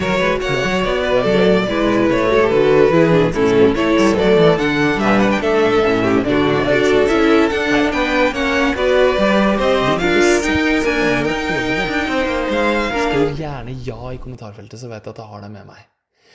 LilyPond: <<
  \new Staff \with { instrumentName = "violin" } { \time 4/4 \tempo 4 = 144 cis''4 fis''4 d''2~ | d''4 cis''4 b'2 | a'4 cis''4 d''4 fis''4 | e''8 fis''16 g''16 e''2 d''4~ |
d''4 e''4 fis''4 g''4 | fis''4 d''2 dis''4 | f''4 g''4 gis''4 g''4~ | g''2 f''2 | }
  \new Staff \with { instrumentName = "violin" } { \time 4/4 ais'8 b'8 cis''4. b'8 a'4 | b'4. a'4. gis'4 | e'4 a'2. | b'4 a'4. g'8 fis'4 |
a'2. b'4 | cis''4 b'2 c''4 | ais'1~ | ais'4 c''2 ais'8 gis'8 | }
  \new Staff \with { instrumentName = "viola" } { \time 4/4 fis'1 | e'4. fis'16 g'16 fis'4 e'8 d'8 | cis'4 e'4 a4 d'4~ | d'2 cis'4 d'4 |
fis'4 e'4 d'2 | cis'4 fis'4 g'2 | f'4 dis'4 ais4 dis'4~ | dis'2. d'4 | }
  \new Staff \with { instrumentName = "cello" } { \time 4/4 fis8 gis8 ais8 fis8 b4 fis4 | gis4 a4 d4 e4 | a,4 a8 g8 fis8 e8 d4 | g4 a4 a,4 d4 |
d'4 cis'4 d'4 b4 | ais4 b4 g4 c'4 | d'4 dis'4 d'4 dis'4~ | dis'8 d'8 c'8 ais8 gis4 ais4 | }
>>